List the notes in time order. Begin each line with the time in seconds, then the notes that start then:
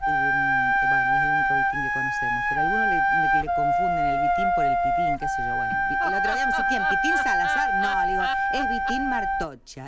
0.00 G5
1.71 G#5
2.56 G5
3.46 F5
5.19 G5